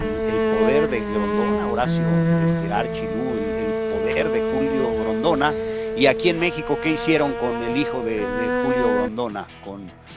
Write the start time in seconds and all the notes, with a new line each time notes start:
0.00 A3
0.88 G#3
1.84 E3
2.74 A3
6.36 A#3
8.18 B3